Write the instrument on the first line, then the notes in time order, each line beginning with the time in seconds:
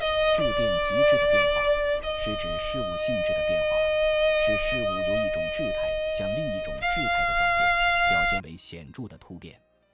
violin
0.00 D#5
0.40 D5
2.02 D#5
6.81 F5